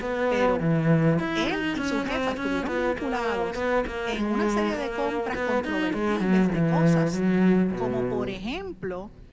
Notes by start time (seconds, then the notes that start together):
0.00 B3
0.59 E3
1.19 E4
1.49 D#4
1.77 C#4
2.08 C4
2.36 C#4
2.67 B3
2.98 A#3
3.54 B3
3.86 A#3
4.16 G#3
4.73 A#3
5.34 B3
5.64 D#4
5.93 G#3
6.20 F#3
6.54 E3
7.12 F#3
7.71 B2